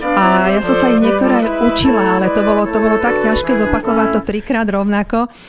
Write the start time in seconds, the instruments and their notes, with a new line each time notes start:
0.00 bassoon B3, clarinet D4, oboe D5, flute F5
0.19 bassoon C4, clarinet E4, flute E5
0.31 clarinet F4
0.42 clarinet G4, oboe C5
0.61 bassoon F3, clarinet A4, flute D5
1.01 bassoon G3, clarinet G4, oboe B4
1.21 clarinet F4, oboe A4
1.41 bassoon G#3, clarinet E4, oboe B4, flute E5
1.81 bassoon A3, oboe A4, flute C#5
2.20 bassoon G#3, oboe B4, flute D5
2.63 bassoon A3, oboe A4, flute C#5
2.98 bassoon D3, clarinet F#4, flute B4
3.41 bassoon E3, clarinet E4, oboe G#4
3.62 clarinet D4
3.81 bassoon A2, clarinet C#4, oboe E4, flute A4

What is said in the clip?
A ja som sa ich niektoré aj učila, ale to bolo, to bolo tak ťažké zopakovať to trikrát rovnako,